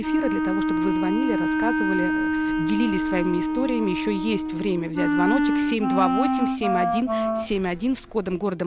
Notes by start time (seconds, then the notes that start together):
0.00 D#4
4.93 D4
5.77 C4
6.59 A#3
7.05 A3